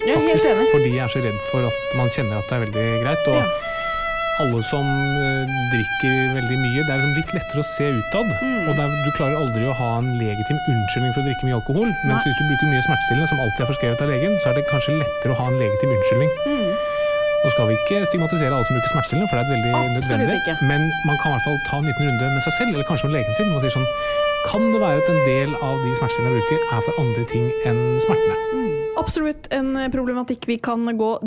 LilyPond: \new Staff \with { instrumentName = "violin" } { \time 4/4 \tempo 4 = 66 a'4 cis''2 d''4 | e''4 fis''4 g''4 fis''4 | e''2. fis''4~ | fis''4 g''2 d''4~ |
d''4 c''4 d''2 | e''4 f''4 g''2 | f''4 dis''4 d''4 c''4 | ais'2 a'2 | }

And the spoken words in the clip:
Jeg er helt enig. Fordi jeg er så redd for at man kjenner at det er veldig greit. og ja alle som uh, drikker veldig mye, det er liksom litt lettere å se utad. Mm. Og er, du klarer aldri å ha en legitim unnskyldning for å drikke mye alkohol. Mens Nei. hvis du bruker mye smertestillende, som alltid er forskrevet av legen, så er det kanskje lettere å ha en legitim unnskyldning. Mm. Nå skal vi ikke stigmatisere alle som bruker smertestillende, for det er et veldig Absolutt nødvendig. Ikke. Men man kan i hvert fall ta en liten runde med seg selv, eller kanskje med legen sin. Man sier sånn Kan det være at en del av de smertestillende jeg bruker, er for andre ting enn smertene? Mm. Absolutt en problematikk vi kan gå